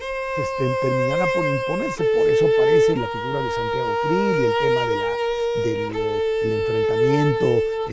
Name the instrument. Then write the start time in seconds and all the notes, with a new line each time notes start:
violin
0.00 C5
1.97 A4
2.96 A#4
5.93 A4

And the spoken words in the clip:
este, terminará por imponerse. Por eso aparece la figura de Santiago Krill y el tema de la, del eh, el enfrentamiento